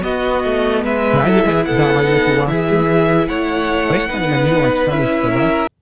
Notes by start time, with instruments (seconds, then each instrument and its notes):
0.00 viola B3, cello B3, violin F#4 D#5
0.44 cello A3
0.84 cello G#3, violin B4 E5
1.23 cello F#3, viola E4, violin A4
1.46 cello E3, violin G#4
1.65 cello B3, violin A4 F#5
2.02 viola D#4
2.46 cello E3, viola E4, violin G#4 E5
3.27 cello A3, violin C#5 F#5
4.07 cello B3, viola D#4, violin B4
4.89 cello C#4, viola E4, violin E5
5.29 violin A#4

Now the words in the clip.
nájdeme, dávajme tú lásku, prestaneme milovať samých seba